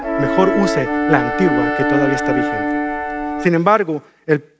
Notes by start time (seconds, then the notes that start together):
0.00 C#4 E4 A4 E5
0.83 D4 F#5